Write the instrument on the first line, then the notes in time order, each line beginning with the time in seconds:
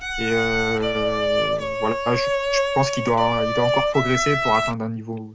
violin
0.00 F#5
0.81 D5
1.59 C#5
3.17 D5
3.94 E5